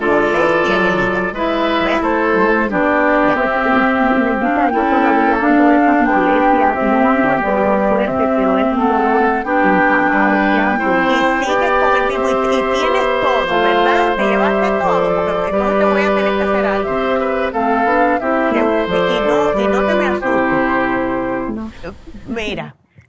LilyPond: <<
  \new Staff \with { instrumentName = "flute" } { \time 4/4 \tempo 4 = 89 d''2 e''4 c''4 | d''4 e''4. f''8 g''4 | f''4 g''4 e''4 d''4 | e''4 fis''4 g''2~ |
g''2 e''2 | f''4 e''4 d''2~ | d''4 e''4 f''4 e''4 | d''2 c''2 | }
  \new Staff \with { instrumentName = "oboe" } { \time 4/4 a'2 b'4 a'4 | g'2. a'4~ | a'4 g'2.~ | g'4 a'4 g'4 b'4 |
c''4 d''4 c''2~ | c''2. b'4~ | b'4 c''8 b'8 a'4 g'8 c''8~ | c''4 b'4 g'2 | }
  \new Staff \with { instrumentName = "clarinet" } { \time 4/4 f'2 e'2 | d'4 c'4. d'8 e'4 | d'2 c'4 g4 | c'2 d'2 |
e'4 g'2. | f'4 g'4 a'4 g'4~ | g'2 c'8 d'8 e'4 | a'4 g'8 f'8 e'2 | }
  \new Staff \with { instrumentName = "bassoon" } { \time 4/4 d8 e8 fis4 gis4 a4 | b4 c'2 cis'4 | d'4 b4 c'4 b4 | c'4 a4 b4 g4 |
c'4 b4 c'4 b4 | a4 g4 f4 g4~ | g4 c'4 a8 b8 c'8 a8 | f8 d8 g4 c2 | }
>>